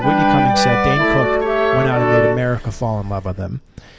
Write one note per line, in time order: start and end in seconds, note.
0.00 0.97 G3
0.00 0.48 D4
0.00 0.48 B4
0.00 0.71 G5
0.48 0.96 B4
0.48 1.40 D5
0.71 0.95 F#5
0.96 1.93 A3
0.96 1.20 E4
0.96 1.19 E5
1.19 1.43 F#4
1.19 1.43 D5
1.40 1.90 G4
1.40 1.87 C#5
1.40 1.91 E5
1.90 2.41 D3
1.90 2.38 F#4
1.90 2.38 A4
1.90 2.39 D5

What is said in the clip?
Whitney Cummings said Dane Cook went out and made America fall in love with him.